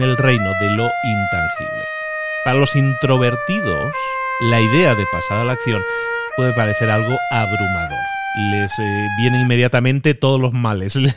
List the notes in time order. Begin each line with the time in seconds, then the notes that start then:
0.00 D5
0.37 E5
0.76 F5
1.55 D#5
3.14 D5
3.93 C5
5.51 A#4
6.30 D#5
7.09 F5
7.89 G5
8.69 G#5